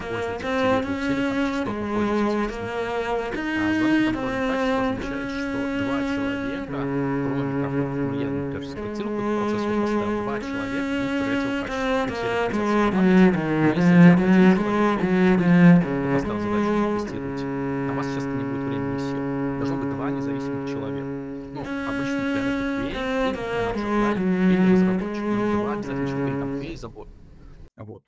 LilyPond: \new Staff \with { instrumentName = "cello" } { \time 4/4 \tempo 4 = 72 ais8 c'8 cis'4 gis4 ais4 | dis'4 c'4 cis'2 | cis2~ cis8 gis4.~ | gis8 cis'4. c'8 ais8 gis8 fis8 |
dis8 f8 fis8 gis8 fis8 f8 cis8 gis8~ | gis8 cis2.~ cis8~ | cis2 cis'4. c'8 | ais8 gis8 fis4 gis4 cis4 | }